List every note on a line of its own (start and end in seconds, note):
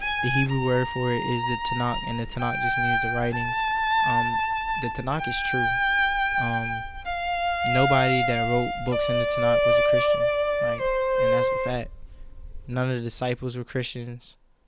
0.00 0.47 G#5
0.48 2.36 A#5
2.38 3.31 G5
3.31 5.18 A5
5.18 7.04 G5
7.04 8.91 F5
8.91 10.78 D5
10.78 11.72 C5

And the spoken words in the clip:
the Hebrew word for it is the Tanakh, and the Tanakh just means the writings. Um, the Tanakh is true. Um, nobody that wrote books in the Tanakh was a Christian, like, and that's a fact. None of the disciples were Christians.